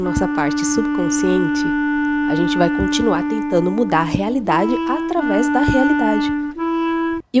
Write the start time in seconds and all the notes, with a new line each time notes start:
0.00 D4
4.45 E4
5.15 D4
6.55 E4